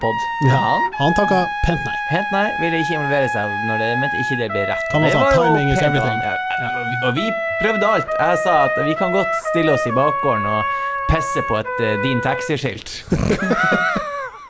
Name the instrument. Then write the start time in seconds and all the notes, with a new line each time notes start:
trumpet
0.00 A#5
0.91 G#5
4.49 E5
5.42 F#5
7.16 E5
8.06 D#5
8.96 E5
9.44 D#5
9.89 C#5
11.63 B4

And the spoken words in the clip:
pod. ja. Han Han takka pent nei. Pent nei, ville ikke involvere seg når det mente ikke det ble rett. Kan man det sa, timing is everything. han. Ja, og, vi, prøvde alt. Jeg sa at vi kan godt stille oss i bakgården og pisse på et uh, Din taxiskilt.